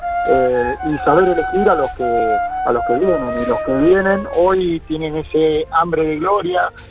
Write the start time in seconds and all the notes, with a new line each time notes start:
0.00 F5
0.52 G#5
0.77 F#5
0.91 G#5
0.97 F#5
1.99 F5
2.47 F#5
2.75 F5
2.99 D#5
3.95 C#5